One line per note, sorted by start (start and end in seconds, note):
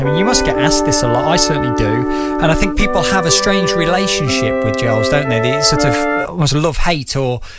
0.00 0.24 B3
0.00 2.77 D4
0.00 1.00 G4
0.00 0.53 B4
0.24 0.49 C4
0.52 2.77 D4
0.52 2.77 A4
1.01 2.75 F#4
2.75 3.27 B3
2.75 3.26 F#4
2.75 4.25 B4
2.75 4.26 D5
3.26 4.26 G3
3.26 5.24 G4
4.26 5.26 C4
4.26 5.26 C5
4.26 5.76 E5
5.24 5.72 C#4
5.24 6.24 A4
5.24 5.73 E5
5.72 6.22 D4
5.72 6.23 D5
5.72 6.25 F5